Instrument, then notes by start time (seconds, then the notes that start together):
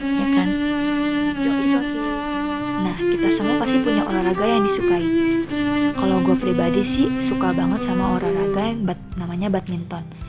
viola
0.00 C#4
0.44 D4
1.35 C#4
1.80 D4
2.98 F4
3.17 E4
3.41 D4
3.63 C4
3.84 D4
4.10 E4
4.22 F4
4.34 G4
4.79 F4
4.99 E4
5.50 D4
5.93 C4
6.40 B3
6.85 C4
7.75 B3
8.21 G3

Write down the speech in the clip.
ya kan? Yoi Sofi. Nah, kita semua pasti punya olahraga yang disukai. Kalau gue pribadi sih suka banget sama olahraga yang bat, namanya badminton.